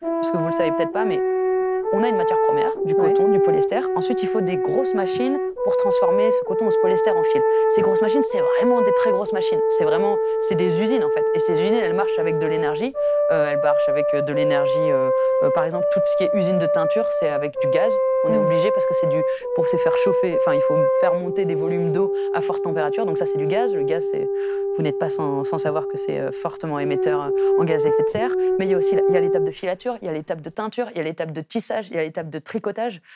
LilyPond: \new Staff \with { instrumentName = "horn" } { \time 4/4 \tempo 4 = 65 e'4 fis'4 a'4 g'4 | fis'2 b'4 a'4~ | a'4 b'4 a'2~ | a'2 d''4. c''8~ |
c''4 d''2 c''4~ | c''4 b'4 c''4 g'4~ | g'1~ | g'4 fis'8 g'8 a'8 fis'8 g'4 | }